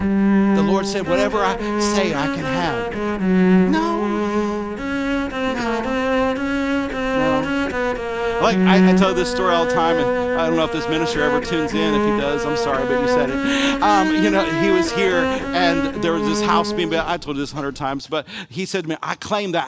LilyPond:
\new Staff \with { instrumentName = "cello" } { \time 4/4 \tempo 4 = 113 g2 c'8 ais8 gis4 | cis'8 c'8 ais8 gis8 fis4 gis4~ | gis4 cis'4 c'8 ais8 c'4 | cis'4 c'4 cis'8 b8 ais4 |
fis4 b2. | ais4 b8 ais8 gis4 ais4 | b4 cis'4 dis'4 e'4 | ais8 c'8 cis'4 gis2 | }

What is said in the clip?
The Lord said, Whatever I say, I can have. No, no, no. Like I, I, tell this story all the time, and I don't know if this minister ever tunes in. If he does, I'm sorry, but you said it. Um, you know, he was here, and there was this house being built. I told you this a hundred times, but he said to me, "I claim that